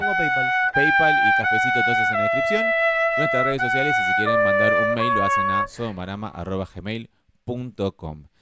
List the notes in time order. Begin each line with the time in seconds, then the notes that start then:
0.00 F#5
0.73 G5
1.43 F#5
2.13 E5
3.57 F#5
4.25 D5
4.98 C#5